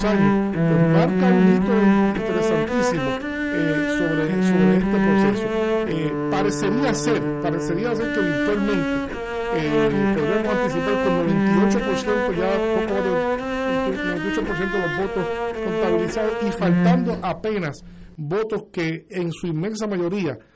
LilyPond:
\new Staff \with { instrumentName = "cello" } { \time 4/4 \tempo 4 = 112 g4 e4 fis4 g4 | a4 b8 c'8 d'2 | fis4 g4 a4 d4~ | d2. d'4 |
cis'4 ais4 a8 g8 a8 b8 | c'4 g4 c'8 b8 a4 | b4 c'4 d'8 dis'8 f'4 | ais4 a4 ais4 f4 | }